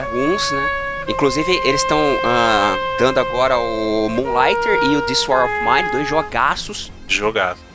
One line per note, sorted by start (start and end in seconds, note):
0.00 1.05 C#5
1.05 4.21 C5
4.23 5.29 A#4
5.29 6.34 G#4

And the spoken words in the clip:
alguns, né? Inclusive, eles estão ah, dando agora o Moonlighter e o This War of Mine, dois jogaços. Jogar.